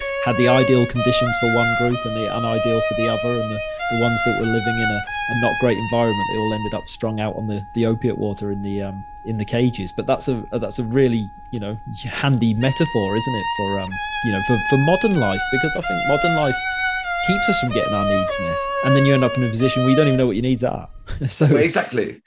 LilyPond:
\new Staff \with { instrumentName = "violin" } { \time 4/4 \tempo 4 = 95 cis''4. dis''8 f''4 dis''4~ | dis''2 f''4 fis''4 | gis''4 ais''2 gis''4~ | gis''1~ |
gis''1 | ais''2 gis''2 | fis''4 f''4 fis''4 f''4 | dis''4 cis''2 dis''4 | }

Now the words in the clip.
had the ideal conditions for one group and the unideal for the other. And the, the ones that were living in a, a not great environment, they all ended up strung out on the, the opiate water in the um in the cages. But that's a that's a really, you know, handy metaphor, isn't it, for um, you know, for, for modern life, because I think modern life keeps us from getting our needs met. And then you end up in a position where you don't even know what your needs are. So well, exactly.